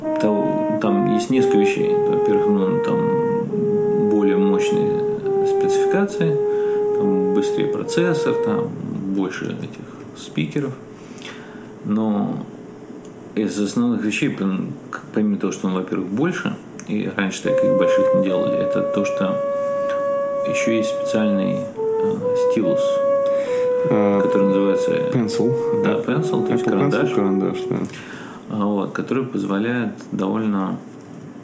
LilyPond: \new Staff \with { instrumentName = "horn" } { \time 4/4 \tempo 4 = 69 dis'4 f'8 g'8 gis'4 ais'4 | gis'2 g'4 gis'4~ | gis'4 ais'4 gis'2~ | gis'1~ |
gis'1 | c''4 cis''2.~ | cis''4 a'8 b'8 cis''4 b'4~ | b'4 ais'4 fis'2 | }